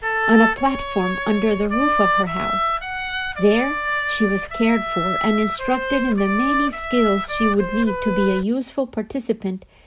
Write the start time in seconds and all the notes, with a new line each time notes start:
0.02 A4
0.56 C#5
1.69 D5
2.26 E5
2.80 F#5
3.35 D5
4.50 E5
5.58 C5
6.17 D5
6.71 E5
7.27 D5
7.58 C5
7.86 B4